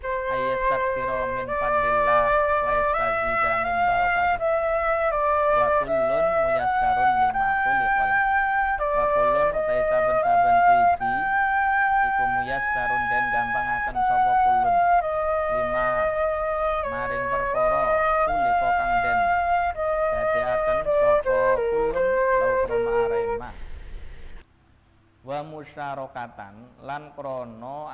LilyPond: \new Staff \with { instrumentName = "flute" } { \time 4/4 \tempo 4 = 82 c''2 d''2 | e''4 f''4 e''4 d''4 | e''4 fis''4 g''2 | d''4 dis''4 f''4 g''4~ |
g''4 gis''2 fis''4 | f''8 dis''2~ dis''8 cis''4 | dis''4 f''2 dis''4~ | dis''8 d''8 c''8 ais'8 c''4 ais'4 | }